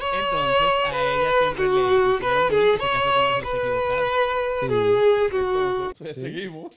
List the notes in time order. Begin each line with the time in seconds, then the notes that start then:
0.00 C#5
0.91 B4
1.57 F#4
2.21 B4
2.50 G#4
2.79 C#5
3.43 B4
4.68 G#4
5.31 F#4